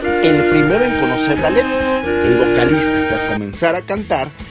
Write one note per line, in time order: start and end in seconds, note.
0.00 0.67 D4
0.00 0.67 F4
0.00 1.36 A#4
0.00 0.69 F5
0.67 2.02 D#4
0.67 1.37 D#4
0.67 1.35 G5
1.35 2.03 C4
1.35 2.03 C5
1.35 2.70 G#5
2.03 2.71 D4
2.03 2.72 F4
2.03 3.37 A#4
2.71 3.37 D#4
2.71 3.37 G5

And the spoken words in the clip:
el primero en conocer la letra. El vocalista, tras comenzar a cantar,